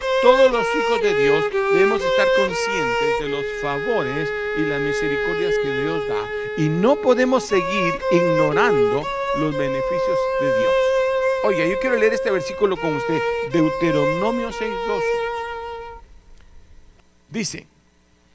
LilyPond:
\new Staff \with { instrumentName = "violin" } { \time 4/4 \tempo 4 = 120 c''4 ais'4 gis'4 g'4 | c''4 ais'4. gis'4.~ | gis'1~ | gis'2. cis''4 |
c''4 gis'4 cis''4 c''4~ | c''1~ | c''4. ais'4. c''4~ | c''4 ais'2. | }